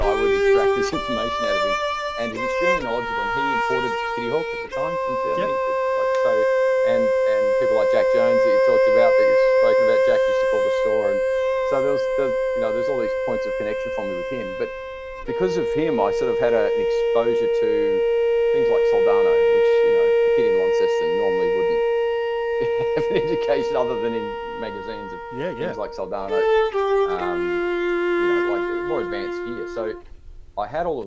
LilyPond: \new Staff \with { instrumentName = "violin" } { \time 4/4 \tempo 4 = 64 g'4 d''4. c''8 ais'4~ | ais'4 c''2.~ | c''1~ | c''1~ |
c''16 ais'2.~ ais'8.~ | ais'1~ | ais'1 | a'8 g'8 f'2. | }